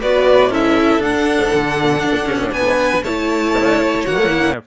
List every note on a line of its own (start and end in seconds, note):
0.00 0.49 B3
0.00 0.51 F#4
0.00 0.50 B4
0.00 0.52 D5
0.49 0.99 C#4
0.49 1.01 E4
0.49 2.51 A4
0.49 1.02 E5
0.99 1.49 D4
0.99 3.04 D4
0.99 2.52 F#5
1.54 2.04 D3
2.04 2.25 D4
2.25 2.50 C#4
2.52 3.02 B3
2.52 3.04 B4
2.52 3.03 G#5
3.03 4.04 A3
3.03 4.05 E4
3.03 4.54 C#5
3.03 4.05 A5
4.05 4.54 A#3
4.05 4.16 F#4
4.05 4.54 F#5
4.16 4.29 A3
4.30 4.54 E4